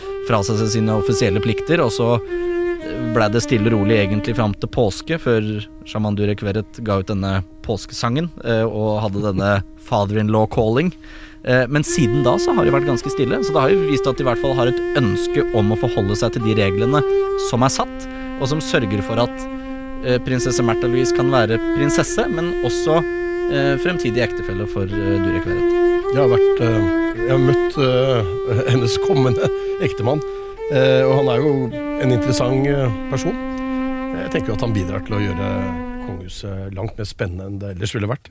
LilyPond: \new Staff \with { instrumentName = "viola" } { \time 4/4 \tempo 4 = 53 g'2 f'8 dis'8 d'4 | dis'1~ | dis'2~ dis'8 f'4 g'8~ | g'8 f'2 g'4 c'8~ |
c'2 f'4 e'8 f'8~ | f'2 e'8 f'8 g'8 e'8 | f'8 g'2~ g'8 a'4 | d'4 c'2 b4 | }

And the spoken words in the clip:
frasa seg sine offisielle plikter, og så blei det stille og rolig egentlig fram til påske, før sjaman Durek Verret ga ut denne påskesangen eh, og hadde denne father-in-law calling. Eh, Men siden da så har det vært ganske stille, så det har jo vist at de i hvert fall har et ønske om å forholde seg til de reglene som er satt, og som sørger for at eh, prinsesse Märtha Louise kan være prinsesse, men også eh, fremtidig ektefelle for eh, Durek Verrett. Jeg har vært eh, Jeg har møtt eh, hennes kommende ektemann, eh, og han er jo en interessant eh, person. Jeg tenker jo at han bidrar til å gjøre kongehuset langt mer spennende enn det ellers ville vært.